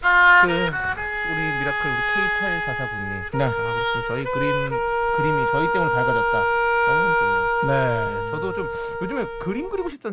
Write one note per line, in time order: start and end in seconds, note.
0.02 0.47 F4
0.47 0.71 A#4
0.71 0.95 F#4
0.96 3.32 G#4
3.32 4.24 A#4
4.24 4.70 B4
4.70 9.90 A#4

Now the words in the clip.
그 우리 미라클 우리 K8449 님. 네. 아, 그렇습니다. 저희 그림 그림이 저희 때문에 밝아졌다. 너무너무 좋네요. 네 네, 저도 좀 요즘에 그림 그리고 싶다는